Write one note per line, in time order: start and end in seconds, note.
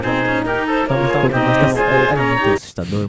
0.00 0.25 C4
0.00 0.87 D#4
0.00 0.45 G#4
0.00 0.43 C5
0.26 0.45 C#4
0.44 0.86 D#4
0.44 0.66 G4
0.44 0.66 A#4
0.66 0.88 A4
0.66 0.88 C5
0.86 1.29 A#3
0.86 1.31 F4
0.86 1.08 A#4
0.86 1.31 C#5
1.08 1.29 G#4
1.31 1.74 C4
1.31 1.72 D#4
1.31 1.74 G4
1.31 1.74 D#5
1.72 2.36 G#4
1.72 2.14 C5
1.72 2.16 G#5
1.78 2.16 F4
2.14 2.37 C#4
2.14 2.57 C#5
2.14 2.58 A#5
2.38 2.58 D#4
2.38 2.58 G4